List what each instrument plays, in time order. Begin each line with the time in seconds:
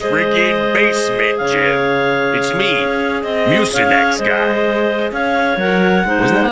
0.00 cello G#3, clarinet G#4 C5 D#5
1.37 cello C#3, clarinet C#5 F5
2.78 cello C#4
3.23 cello C4, clarinet D#5
3.72 cello C#4, clarinet C#5 F5
4.17 cello G#3, clarinet C5 D#5
5.11 cello C#4, clarinet C#5 F5
5.56 cello F#3, clarinet A#4 F#5
6.04 cello G#3, clarinet D#4 C5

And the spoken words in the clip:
freaking basement gym. It's me, Mucinex guy. Wasn't that,